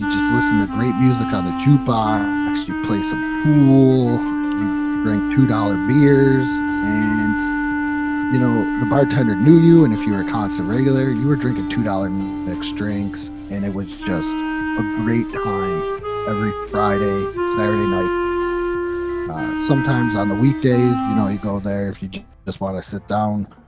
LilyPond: \new Staff \with { instrumentName = "clarinet" } { \time 4/4 \tempo 4 = 90 d'4 c'2 d'4 | dis'2 d'2~ | d'1~ | d'1~ |
d'1~ | d'4 dis'2 g'4 | gis'4 g'4 f'2~ | f'4 dis'2 c'4 | }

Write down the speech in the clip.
You just listen to great music on the jukebox. You play some pool. You two dollar beers, and you know the bartender knew you. And if you were a constant regular, you were drinking two dollar mixed drinks, and it was just a great time every Friday, Saturday night. Uh, sometimes on the weekdays, you know, you go there if you just want to sit down,